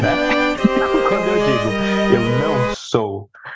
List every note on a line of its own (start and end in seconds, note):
0.00 0.55 B3
0.00 0.56 D4
0.00 0.56 D5
0.00 0.56 G5
0.56 0.85 C4
0.56 1.11 G4
0.56 1.38 C5
0.56 2.74 D#5
0.86 1.12 A#3
1.11 1.67 G#3
1.11 1.66 G#4
1.38 1.66 D5
1.66 2.22 G3
1.66 2.50 A#4
1.66 2.21 D#5
2.22 2.74 G#3
2.22 2.74 B4
2.51 2.74 G#4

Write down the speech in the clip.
Né? quando eu digo eu não sou